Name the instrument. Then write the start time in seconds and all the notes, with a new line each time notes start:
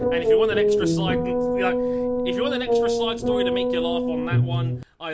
tuba
0.00 B3
0.23 A3
0.53 G#3
0.80 E3
1.07 B3
2.66 A#3
3.23 B3
4.30 B2